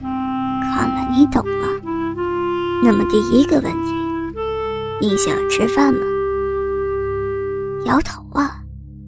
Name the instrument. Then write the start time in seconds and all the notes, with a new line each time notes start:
clarinet
0.00 C4
1.42 G4
1.83 E4
2.14 F4
3.60 E4
4.33 A4
5.04 G4